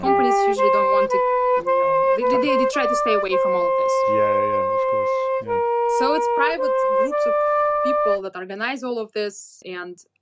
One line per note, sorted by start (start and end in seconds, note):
0.03 0.56 G4
0.56 1.08 C5
1.08 1.62 B4
1.64 2.19 C5
2.19 2.44 B4
2.44 2.71 C5
2.71 3.26 D5
3.30 5.45 C5
5.45 6.54 A#4
6.57 7.09 C5
7.09 8.18 D5